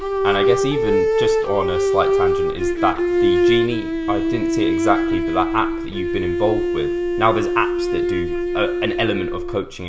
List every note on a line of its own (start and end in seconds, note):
0.00 0.71 G4
0.71 1.44 A4
1.44 2.55 G4
2.58 2.76 F4
2.76 2.95 E4
2.96 3.69 F4
3.69 5.91 E4
5.93 9.59 F4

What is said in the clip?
And I guess even just on a slight tangent is that FitGenie, I didn't see it exactly, but that app that you've been involved with. Now there's apps that do a, an element of coaching